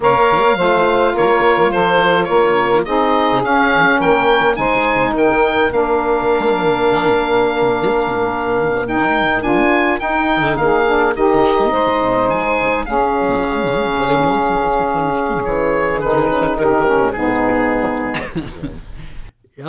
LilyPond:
<<
  \new Staff \with { instrumentName = "oboe" } { \time 4/4 \tempo 4 = 105 f''2 cis''4 c''4 | cis''4 dis''4 f''4 g''4 | gis''4 g''4 f''2~ | f''2.~ f''8 g''8~ |
g''8 gis''4 g''4 f''4 dis''8~ | dis''4. gis''4 f''4.~ | f''2. cis''4 | b'4 ais'4 gis'2 | }
  \new Staff \with { instrumentName = "saxophone" } { \time 4/4 cis''4 c''4 ais'4 a'4 | ais'4 gis'2 ais'4 | c''4 ais'2.~ | ais'1~ |
ais'2~ ais'8 gis'4 g'8~ | g'8 c''2 gis'4.~ | gis'1~ | gis'4 g'4 dis'2 | }
  \new Staff \with { instrumentName = "saxophone" } { \time 4/4 ais'4 f'2.~ | f'4 dis'4 cis'2 | dis'2 d'2~ | d'2.~ d'8 dis'8~ |
dis'8 f'4 dis'4. d'8 dis'8~ | dis'2~ dis'8 cis'4.~ | cis'1 | dis'4. cis'8 b2 | }
  \new Staff \with { instrumentName = "bassoon" } { \time 4/4 ais4 a4 ais4 f4 | ais4 c'4 cis'4 ais4 | gis4 dis4 ais2~ | ais2.~ ais8 dis'8~ |
dis'8 d'4 dis'4 ais4 dis8~ | dis8 gis2 cis4.~ | cis2. e4 | dis8 cis8 dis4 gis,2 | }
>>